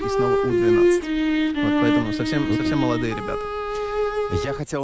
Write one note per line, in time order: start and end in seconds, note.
0.00 0.49 G4
0.49 1.00 F4
1.02 1.54 D#4
1.54 2.04 D4
2.04 3.07 D#4
3.10 4.59 G#4